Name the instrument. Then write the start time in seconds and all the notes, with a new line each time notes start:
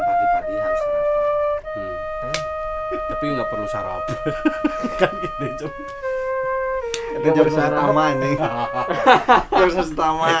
flute
0.00 F5
0.40 D#5
0.80 D5
1.63 D#5
5.62 C#5
6.02 C5
6.81 A#4
7.59 C5
8.41 C#5